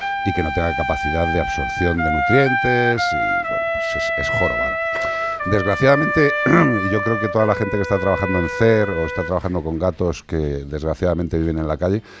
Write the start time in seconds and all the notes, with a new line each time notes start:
0.00 G5
1.97 F5
2.45 G5
2.96 F5
3.44 E5
5.38 D5
7.37 B4